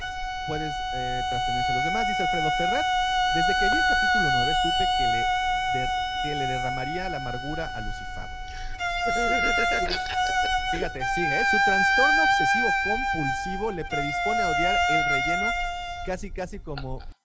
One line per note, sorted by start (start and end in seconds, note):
0.00 8.78 F#5
8.78 9.87 F5
9.90 10.99 F#5
10.99 13.89 G5
13.89 16.09 F5